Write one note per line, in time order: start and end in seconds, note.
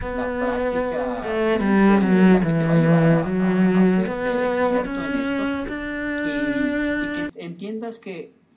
0.01 1.22 B3
1.23 1.60 A3
1.60 2.00 G3
2.01 2.41 F#3
2.43 3.24 E3
3.24 4.05 F#3
4.06 4.85 B3
4.85 5.66 C#4
5.68 7.29 D4